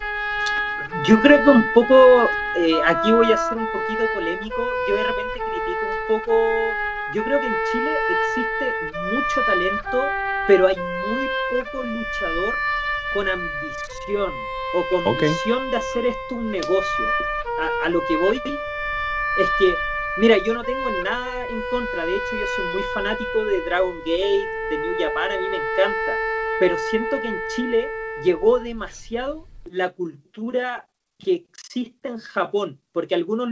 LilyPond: \new Staff \with { instrumentName = "oboe" } { \time 4/4 \tempo 4 = 67 gis'4 a'4 gis'4 e'4 | a'4 b'4 a'4 gis'4 | a'2 d''4 g'4 | c''4 d''2~ d''8 c''8~ |
c''2~ c''8 d''4 ais'8 | c''8 d''2~ d''8 c''8 b'8~ | b'2. a'4~ | a'1 | }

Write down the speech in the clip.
Yo creo que un poco, eh, aquí voy a ser un poquito polémico, yo de repente critico un poco, yo creo que en Chile existe mucho talento, pero hay muy poco luchador con ambición o con visión de hacer esto un negocio. A, lo que voy es que, mira, yo no tengo nada en contra, de hecho yo soy muy fanático de Dragon Gate, de New Japan, a mí me encanta, pero siento que en Chile llegó demasiado la cultura que existe en Japón, porque algunos